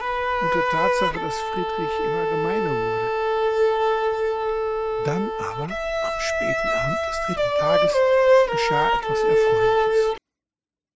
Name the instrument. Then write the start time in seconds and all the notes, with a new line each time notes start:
violin
0.00 B4
1.15 A4
5.69 E5
7.36 D5
7.92 C5
8.47 A#4
9.02 A4